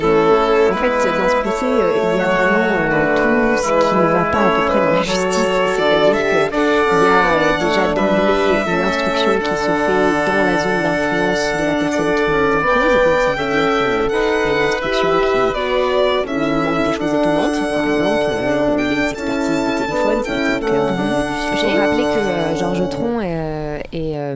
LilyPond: <<
  \new Staff \with { instrumentName = "violin" } { \time 4/4 \tempo 4 = 83 a'4 b'4 cis''2 | b'2 cis''8 b'8 cis''4 | d''8 e''8 fis''2 e''4~ | e''4 fis''2.~ |
fis''4. g''2 fis''8~ | fis''8 e''4 d''4 e''4 fis''8~ | fis''2 g''8 a''4. | g''8 fis''2.~ fis''8 | }
  \new Staff \with { instrumentName = "oboe" } { \time 4/4 e'2. fis'4~ | fis'4 e'2 a'4~ | a'4 d''4. cis''8 b'4 | a'1~ |
a'8 d''2 e''4 b'8~ | b'2~ b'8 a'4.~ | a'1~ | a'1 | }
  \new Staff \with { instrumentName = "horn" } { \time 4/4 cis'4 b4 a2~ | a4 gis4 cis'4 fis'4~ | fis'8 g'8 a'4 d'2 | cis'4 d'2.~ |
d'8 a'4 b'4 a'4.~ | a'8 g'4 fis'4 e'4 d'8~ | d'2~ d'8 e'4 d'8 | e'8 cis'8 d'2 cis'4 | }
  \new Staff \with { instrumentName = "bassoon" } { \time 4/4 a4 gis4 a4 fis4 | d4 e4 a8 gis8 fis4 | d4 d'8 cis'8 b8 a8 g4 | a4 d2. |
d'4 cis'8 b4 cis'4 dis'8~ | dis'8 e'4 b4 cis'4 d'8~ | d'8 d4 d'4 cis'4 b8 | cis'8 a8 d'4 d2 | }
>>